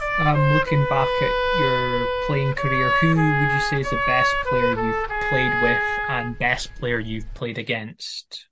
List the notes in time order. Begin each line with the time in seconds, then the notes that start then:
0.00 D5
0.34 C5
0.65 B4
2.56 C#5
3.15 G#4
3.83 C#5
4.45 B4
4.75 A4
5.09 G#4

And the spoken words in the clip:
um, looking back at your playing career, who would you say is the best player you've played with and best player you've played against?